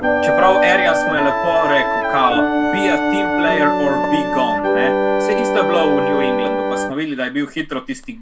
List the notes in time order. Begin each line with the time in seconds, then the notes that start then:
0.00 B3 D4 D5 G5
1.14 C#4 E4 A4 A5
2.03 G5
2.31 D4 F#5
3.45 F#3 A5
4.62 G3 B4 G5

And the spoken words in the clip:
Čeprav Arians mu je lepo rekel, kao, be a team player or be gone. Ne? Se isto je bilo v New Englandu, pa smo videli, da je bil hitro tisti